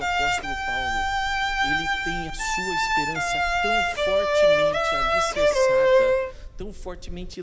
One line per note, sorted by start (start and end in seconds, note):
0.00 0.39 F5
0.42 2.38 G5
2.38 3.15 A5
3.15 3.94 F5
3.96 4.73 D5
4.73 5.32 E5
5.35 5.53 D5
5.53 6.32 C5